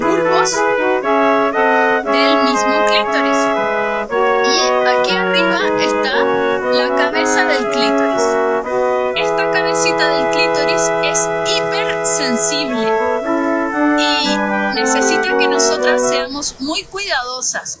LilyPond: <<
  \new Staff \with { instrumentName = "clarinet" } { \time 4/4 \tempo 4 = 118 b'2 e''4 fis''4 | e''4 dis''4 e''2 | cis''4 dis''4 cis''4 b'4 | cis''4 dis''8 e''8 fis''4 e''4~ |
e''4 dis''4 e''2~ | e''1~ | e''2. fis''4 | gis''8 g''8 fis''4. e''8 d''8 e''8 | }
  \new Staff \with { instrumentName = "trumpet" } { \time 4/4 gis'8 a'8 b'4 cis''4 dis''4 | cis''4 c''4 cis''4 b'4 | cis''4. b'8 ais'4 gis'4 | fis'2 gis'2 |
fis'4 b'2.~ | b'1~ | b'4 cis''4 a'2 | b'4 a'8 g'8 fis'2 | }
  \new Staff \with { instrumentName = "saxophone" } { \time 4/4 e'8 fis'8 gis'8 fis'8 gis'4 a'4 | gis'1 | fis'2~ fis'8 e'8 dis'4 | cis'4 b8 cis'8 dis'4 cis'4~ |
cis'4 fis'4 gis'2~ | gis'1~ | gis'4 a'4 e'4 d'4~ | d'4 c'4 cis'4 b4 | }
  \new Staff \with { instrumentName = "bassoon" } { \time 4/4 e4 e'8 dis'8 cis'4 c'4 | cis'4 gis4 cis'4 gis4 | ais4 b4 fis4 gis4 | ais4 b4 c'4 cis'4 |
ais4 b4 e2~ | e1~ | e4 a8 b8 cis'4 d'4 | g4 a4 ais4 b4 | }
>>